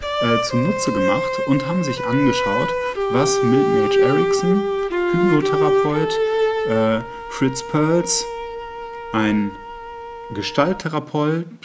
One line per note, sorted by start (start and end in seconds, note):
0.02 0.49 D5
0.49 1.97 C5
1.97 2.95 B4
2.95 4.90 G4
4.90 5.40 F4
5.41 5.90 G4
5.92 6.89 A4
6.89 10.82 A#4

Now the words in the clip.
äh, zunutze gemacht und haben sich angeschaut, was Milton H. Erickson, Hypnotherapeut, äh, Fritz Perls, ein Gestalttherapeut,